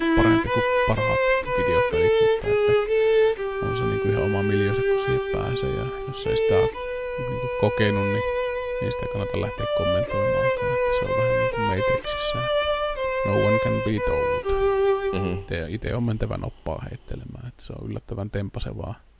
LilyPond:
\new Staff \with { instrumentName = "violin" } { \time 4/4 \tempo 4 = 125 e'4 b'4 c''4 b'4 | a'4 gis'4 a'4 g'4~ | g'1~ | g'4 a'4 b'2~ |
b'1 | d''4 c''4 b'4 c''4 | ais'8 c''8 d''2 c''4~ | c''4 b'4 g'2 | }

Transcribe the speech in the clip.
parempi kuin parhaat videopelit, mutta että on se niinku ihan oma miljönsä, kun siihen pääsee ja jos ei sitä ole niinku kokenut, niin ei sitä kannata lähteä kommentoimaankaan, että se on vähän niin kuin Matrixissa, että no one can be told. Mm-hmm. Itse on mentävä noppaa heittelemään, että se on yllättävän tempasevaa,